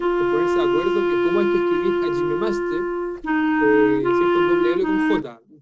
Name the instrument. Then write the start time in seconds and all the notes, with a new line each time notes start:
clarinet
0.00 F4
3.24 D#4
4.01 F4
4.80 D#4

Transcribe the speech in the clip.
en ponerse de acuerdo que cómo hay que escribir Hajime Maste, eh, si es con doble L o con J.